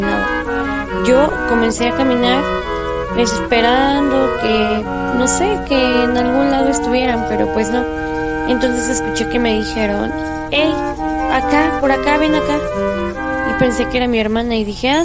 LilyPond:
<<
  \new Staff \with { instrumentName = "flute" } { \time 4/4 \tempo 4 = 137 cis''2. b'4 | e''4 dis''4 cis''2 | b'4 dis''4 f''4 fis''4~ | fis''4 dis''4 f''4. fis''8~ |
fis''4 g''2.~ | g''1 | gis''4 g''2 dis''4 | d''2 c''2 | }
  \new Staff \with { instrumentName = "oboe" } { \time 4/4 gis'4 fis'8 gis'8 ais'4 fis'4 | b'2. ais'4 | fis'4 b'2 ais'4~ | ais'4 fis'4 b'4 ais'4~ |
ais'1~ | ais'1~ | ais'4. c''8 d''4 c''4~ | c''4 b'4 g'2 | }
  \new Staff \with { instrumentName = "clarinet" } { \time 4/4 e'8 dis'8 cis'4 fis'8 e'8 dis'4 | e'4 fis'4 gis'4 fis'8 e'8 | dis'4 fis'4 gis'4 cis'4~ | cis'4 dis'2 d'4 |
dis'1~ | dis'1 | f'4 dis'4 d'4 g'4 | gis'4 g'8 f'8 dis'2 | }
  \new Staff \with { instrumentName = "bassoon" } { \time 4/4 cis'8 b8 ais8 gis8 fis4 b,4 | gis4 fis4 e4 fis4 | b,4 b8 ais8 gis4 fis4~ | fis4 b8 ais8 gis4 ais4 |
dis1~ | dis2. dis'4 | d'4 dis'4 b4 c'4 | f4 g4 c2 | }
>>